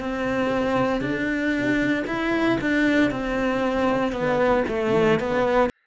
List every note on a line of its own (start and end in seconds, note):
0.00 1.01 C4
1.01 2.04 D4
2.06 2.58 E4
2.61 3.10 D4
3.10 4.11 C4
4.11 4.63 B3
4.68 5.19 A3
5.19 5.70 B3